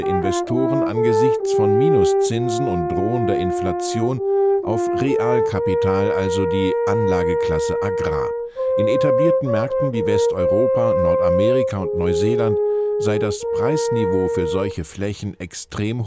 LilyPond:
\new Staff \with { instrumentName = "horn" } { \time 4/4 \tempo 4 = 130 g'8 f'8 e'4 a'4 g'4~ | g'4 f'2.~ | f'4 g'4 f'4 a'4 | ais'1~ |
ais'2~ ais'8 c''4.~ | c''8 cis''8 c''8 ais'4 c''4.~ | c''4. gis'2~ gis'8~ | gis'4 ais'2. | }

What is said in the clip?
Investoren angesichts von Minuszinsen und drohender Inflation auf Realkapital, also die Anlageklasse Agrar. In etablierten Märkten wie Westeuropa, Nordamerika und Neuseeland sei das Preisniveau für solche Flächen extrem